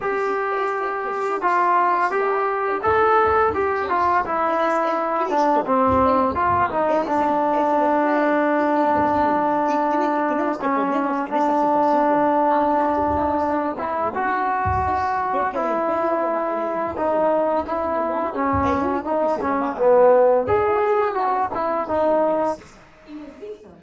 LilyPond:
\new Staff \with { instrumentName = "trombone" } { \time 4/4 \tempo 4 = 85 g'2 f'4 g'4 | a'4 g'8 f'8 e'4. d'8 | c'4 f'8 dis'8 d'2~ | d'2. cis'4 |
d'2.~ d'8 e'8 | fis'2 e'2 | dis'4 e'4 cis'4 dis'8 cis'8 | b4 gis'4 fis'8 e'8 dis'4 | }